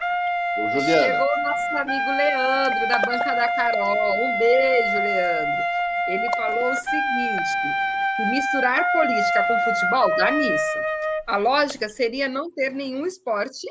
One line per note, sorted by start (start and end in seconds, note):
0.00 1.87 F5
1.87 3.09 G5
3.09 6.84 F5
6.85 8.73 G5
8.76 9.99 F5
9.99 11.24 D#5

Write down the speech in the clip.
o Juliana. Chegou o nosso amigo Leandro, da Banca da Carol. Um beijo, Leandro. Ele falou o seguinte: que misturar política com futebol dá nisso. A lógica seria não ter nenhum esporte